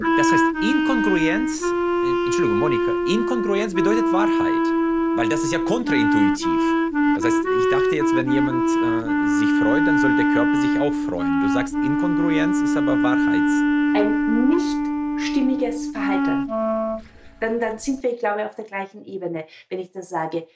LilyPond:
\new Staff \with { instrumentName = "clarinet" } { \time 4/4 \tempo 4 = 113 e'4 dis'2 f'4~ | f'2. e'4~ | e'2. d'4 | e'4 d'8 e'8 fis'4 e'8 d'8 |
e'4 d'2.~ | d'4 cis'4 d'2~ | d'1~ | d'2 cis'4 a4 | }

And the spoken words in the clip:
Das heißt, Inkongruenz, äh, Entschuldigung, Monika, Inkongruenz bedeutet Wahrheit. Weil das ist ja kontraintuitiv. Das heißt, ich dachte jetzt, wenn jemand äh, sich freut, dann soll der Körper sich auch freuen. Du sagst, Inkongruenz ist aber Wahrheits. Ein nicht stimmiges Verhalten dann, dann sind wir, glaube ich, auf der gleichen Ebene, wenn ich das sage.